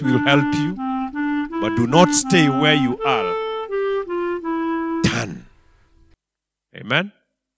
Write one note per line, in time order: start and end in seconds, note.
0.00 0.73 D4
0.74 1.10 C4
1.11 1.48 D4
1.48 1.85 E4
1.88 2.21 D4
2.21 2.94 C4
2.97 3.68 A4
3.68 4.05 G4
4.05 4.40 F4
4.40 5.14 E4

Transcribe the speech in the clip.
We'll help you. But do not stay where you are. Turn. Amen.